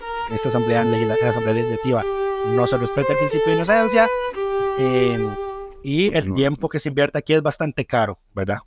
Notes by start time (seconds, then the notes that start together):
0.00 A#4
0.30 A4
2.00 G4
3.00 C5
3.30 A4
3.67 B4
4.34 G4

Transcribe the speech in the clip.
en esta asamblea, asamblea legislativa no se respeta el principio de inocencia. Em, y el tiempo que se invierte aquí es bastante caro, ¿verdad?